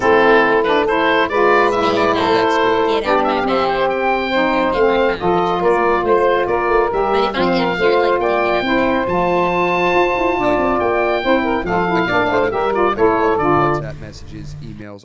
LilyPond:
<<
  \new Staff \with { instrumentName = "oboe" } { \time 4/4 \tempo 4 = 139 a'4. b'8 c''4 d''4 | e''8 d''8 c''2 d''8 e''16 f''16 | e''8 c''8 g''2 f''4 | dis''4 d''4 c''4 d''4 |
e''4 f''2 g''4~ | g''4 a''2.~ | a''4 g''2 f''4~ | f''4 e''8 d''8 cis''4 d''4 | }
  \new Staff \with { instrumentName = "saxophone" } { \time 4/4 e'2 a'4 b'4~ | b'4 a'2 g'4~ | g'2 c''2 | a'4 ais'4 c''4 ais'4~ |
ais'4 c''8 ais'8 c''4 d''4 | c''1 | d''2 c''8 ais'8 a'4 | d''8 c''8 ais'4 a'2 | }
  \new Staff \with { instrumentName = "saxophone" } { \time 4/4 c'4. d'8 e'4 f'4 | e'2. d'4 | c'2 dis'4 c'4 | f'1 |
g'4 c'4 f'2 | e'4 f'2.~ | f'2 e'4 f'8 e'8 | d'4 g'8 f'8 e'4 f'4 | }
  \new Staff \with { instrumentName = "tuba" } { \time 4/4 a2. gis4~ | gis4 a2 b4 | c'2. a4 | f4 ais4 a4 ais8 a8 |
g4 f4 a4 ais4 | c'4 f2 f'8 e'8 | d'8 c'8 ais4 c'4 f4 | ais8 a8 g4 a4 d4 | }
>>